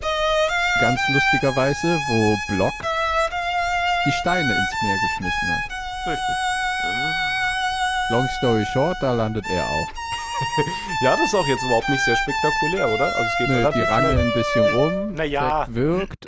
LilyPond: \new Staff \with { instrumentName = "violin" } { \time 4/4 \tempo 4 = 127 dis''4 f''4 g''4 gis''4~ | gis''2 e''4 f''4~ | f''4 fis''4 a''4 gis''4 | fis''1~ |
fis''1 | a''4 ais''2 a''4 | ais''8 a''8 g''4 a''4 f''4~ | f''4 e''4 d''2 | }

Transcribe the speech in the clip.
ganz lustigerweise, wo Block die Steine ins Meer geschmissen hat. Richtig. Long story short, da landet er auch. Ja, das ist auch jetzt überhaupt nicht sehr spektakulär, oder? Also es geht Nö, die relativ rangeln schnell. ein bisschen rum. Naja. Jack wirkt.